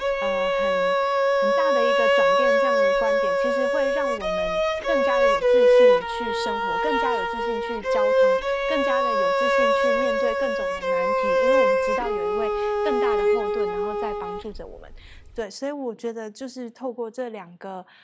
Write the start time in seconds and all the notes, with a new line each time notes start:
0.00 C#5
4.21 D#5
4.83 C#5
5.41 B4
6.01 A#4
7.83 C5
8.41 C#5
10.81 C5
12.02 G#4